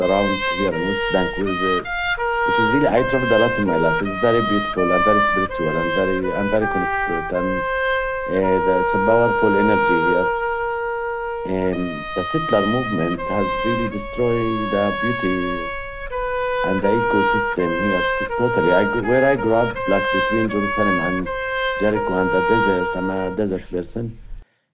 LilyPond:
\new Staff \with { instrumentName = "oboe" } { \time 4/4 \tempo 4 = 82 c''4 ais'4 dis''8 f''8 ais'4 | c''4 ais'8 dis''4 d''4 c''8~ | c''8 b'8 g'4 c''4. ais'8~ | ais'1 |
dis''2 c''4 cis''4~ | cis''2 b'4 ais'4 | c''4 ais'4 gis'8 ais'8 c''4 | cis''4 c''4 ais'2 | }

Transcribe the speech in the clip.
around here in West Bank, with, uh, which is really I traveled a lot in my life. It's very beautiful and very spiritual and very I'm very connected to it, and uh, it's a powerful energy here. Um, the settler movement has really destroyed the beauty and the ecosystem here to, totally. I where I grew up, like between Jerusalem and Jericho and the desert. I'm a desert person.